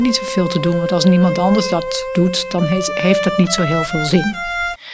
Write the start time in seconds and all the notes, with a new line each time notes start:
0.00 C5
2.58 D5
3.46 E5
3.88 F5
4.13 G5
4.33 F5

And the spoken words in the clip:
niet zoveel te doen. Want als niemand anders dat doet, dan heeft dat niet zo heel veel zin.